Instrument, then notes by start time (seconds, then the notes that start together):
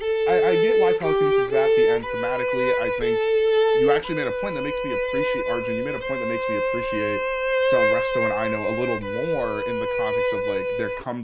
violin
0.00 A4
1.02 G4
1.50 A4
2.02 B4
3.00 A4
4.03 B4
6.00 C5
9.01 B4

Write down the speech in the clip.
I, I get why telekinesis is at the end thematically. I think you actually made a point that makes me appreciate Arjun. You made a point that makes me appreciate Del Resto and I know a little more in the context of like their come